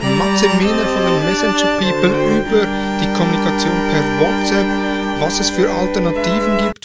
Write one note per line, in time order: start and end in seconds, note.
0.00 0.63 G3
0.00 1.85 G4
0.00 0.60 D5
0.00 0.60 A#5
0.60 1.21 C4
0.60 1.21 D#5
0.60 2.13 A5
1.21 1.82 D4
1.21 1.81 D5
1.81 2.44 D3
1.81 2.45 F#4
1.81 2.42 C5
2.14 6.12 G5
2.45 6.13 G3
2.45 6.72 D4
2.45 5.52 A#4
5.52 6.72 B4
6.13 6.72 G#3
6.13 6.72 E5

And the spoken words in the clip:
Matze Mehner von den Messenger People über die Kommunikation per WhatsApp, was es für Alternativen gibt